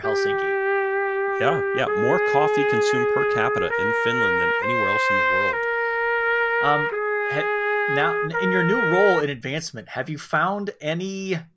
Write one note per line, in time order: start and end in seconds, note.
0.03 1.86 G4
1.86 3.70 G#4
3.70 4.62 A#4
4.62 5.52 C5
5.52 6.91 A#4
6.92 8.30 G#4
8.33 9.21 A#4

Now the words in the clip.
Helsinki. Yeah, yeah, more coffee consumed per capita in Finland than anywhere else in the world. Um, ha- now in your new role in advancement, have you found any